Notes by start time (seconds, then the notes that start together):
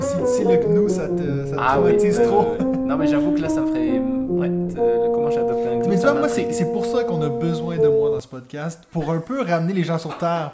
0.00 C#4
0.20 B3
0.44 A#3
0.63 G#3
0.87 F#3
1.08 F3
1.25 C#3
1.72 G#3
2.16 A#3
2.58 C4
2.98 D4
3.44 D#4
3.87 C4
4.28 F3
4.77 A#3
7.76 A3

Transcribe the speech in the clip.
Si, si le gnou ça te, ça te traumatise Ah ouais, trop. Non mais j'avoue que là ça me ferait... Ouais, le- comment j'ai adopté un GNU Mais tu vois, moi, c'est pour ça qu'on a besoin de moi dans ce podcast, pour un peu ramener les gens sur Terre.